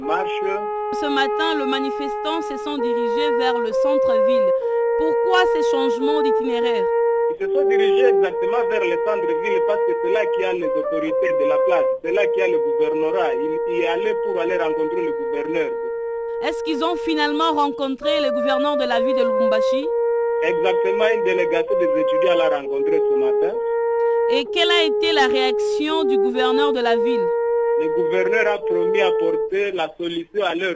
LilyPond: \new Staff \with { instrumentName = "horn" } { \time 4/4 \tempo 4 = 65 gis'2. ais'4 | c''4 ais'4. a'8 ais'4 | g'4 ais'2~ ais'8 c''16 d''16 | c''4 ais'2.~ |
ais'2.~ ais'8 d''8~ | d''8 c''4 ais'2 c''8~ | c''8 gis'4 ais'4 gis'4. | g'8 a'8 ais'2 a'4 | }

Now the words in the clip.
marche. Ce matin, les manifestants se sont dirigés vers le centre-ville. Pourquoi ces changements d'itinéraire? Ils se sont dirigés exactement vers le centre-ville parce que c'est là qu'il y a les autorités de la place, c'est là qu'il y a le gouvernorat. Ils y allaient pour aller rencontrer le gouverneur. Est-ce qu'ils ont finalement rencontré le gouverneur de la ville de Lubumbashi? Exactement, une délégation des étudiants l'a rencontré ce matin. Et quelle a été la réaction du gouverneur de la ville Le gouverneur a promis apporter la solution à leurs